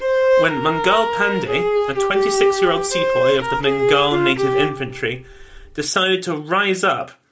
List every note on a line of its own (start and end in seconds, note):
0.00 0.48 C5
0.48 1.45 A#4
1.46 1.95 G#4
1.95 2.90 G4
2.90 3.39 C5
3.40 3.63 A#4
3.63 4.11 G#4
4.11 4.36 F4
4.36 4.85 G4